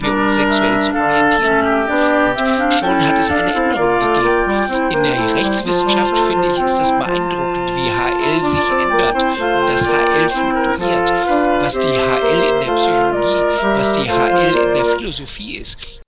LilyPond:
<<
  \new Staff \with { instrumentName = "flute" } { \time 4/4 \tempo 4 = 128 d''4 e''4 f''4 e''4 | d''4 e''8 f''8 g''4 f''4~ | f''4 g''2. | a''2 g''4 a''4~ |
a''2. g''4 | f''8 g''2~ g''8 f''4~ | f''4 e''2 f''4 | d''4 e''4 f''4 d''4 | }
  \new Staff \with { instrumentName = "oboe" } { \time 4/4 ais'2 a'4. g'8~ | g'2 a'2 | d''2 c''2~ | c''1~ |
c''2 d''4. c''8~ | c''4 d''4 c''8 ais'8 a'4 | b'4 c''2. | ais'2 c''4. ais'8 | }
  \new Staff \with { instrumentName = "clarinet" } { \time 4/4 d'2. cis'4 | d'4 c'8 d'8 e'4 d'8 e'8 | f'2 e'8 d'8 e'4 | f'2~ f'8 e'8 f'4~ |
f'2.~ f'8 e'8 | f'2 e'4 f'4~ | f'4 g'2 f'4~ | f'4 g'4 f'2 | }
  \new Staff \with { instrumentName = "bassoon" } { \time 4/4 g2 d4 a4 | b4 c'4 cis'4 d'8 c'8 | ais8 a8 ais8 g8 c'8 ais8 a8 g8 | f8 g8 a8 f8 c'4 f4~ |
f4 f'8 e'8 d'8 c'8 ais8 c'8 | a4 ais4 c'4 f4 | d'4 c'4 ais4 a4 | gis4 g4 a8 f8 ais4 | }
>>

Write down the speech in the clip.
wir uns sexuell zu orientieren haben. Und schon hat es eine Änderung gegeben. In der Rechtswissenschaft, finde ich, ist das beeindruckend, wie HL sich ändert und das HL fluktuiert. Was die HL in der Psychologie, was die HL in der Philosophie ist,